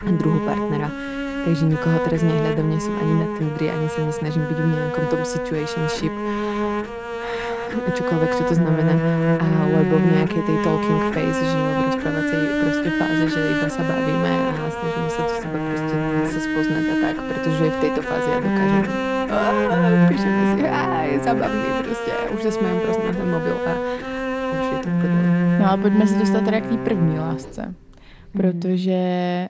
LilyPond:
\new Staff \with { instrumentName = "cello" } { \time 4/4 \tempo 4 = 70 gis4 cis'4 b8 a8 gis4 | ais4 b4. ais8 gis4 | ais4 b4 e4 fis4 | gis4 c'4 d'4 dis'8 d'8 |
c'4 ais4 dis4 dis'4 | c'4 b8 g8 c'8 gis8 f8 g8 | c4 c'8 ais8 a4 b4 | c'4 f4 g4 c4 | }